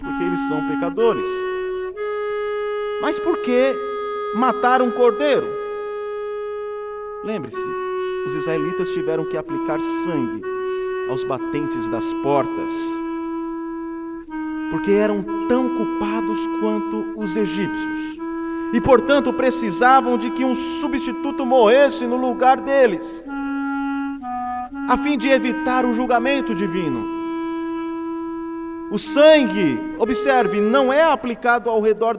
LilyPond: \new Staff \with { instrumentName = "clarinet" } { \time 4/4 \tempo 4 = 62 cis'4 fis'4 gis'2~ | gis'2.~ gis'8. fis'16~ | fis'4.~ fis'16 e'4 fis'4 e'16~ | e'2~ e'8. dis'4 e'16~ |
e'4.~ e'16 dis'4 e'4~ e'16~ | e'1 | cis'4 b8 cis'8 dis'4 e'4~ | e'2 dis'4 gis'4 | }